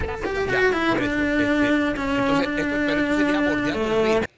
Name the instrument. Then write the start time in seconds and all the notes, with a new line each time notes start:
cello
0.00 A4
0.25 G4
0.48 F#4
0.73 E4
0.98 D4
1.96 C#4
2.43 D4
3.73 A3